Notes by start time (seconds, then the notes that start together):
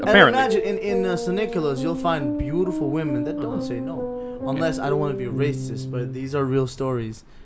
0.00 C4
0.19 A#3
0.42 A3
0.87 A#3
1.76 C4
2.18 D4
2.64 D#4
3.05 D4
3.50 C4
3.95 B3
4.39 C4
4.84 G3
5.29 C3